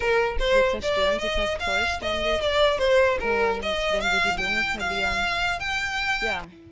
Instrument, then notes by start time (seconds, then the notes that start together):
violin
0.00 A#4
0.39 C5
0.82 D5
1.18 D#5
1.59 F5
2.02 D#5
2.41 D5
2.78 C5
3.19 A#4
3.62 D#5
4.00 F5
4.37 G5
4.79 F5
5.59 G5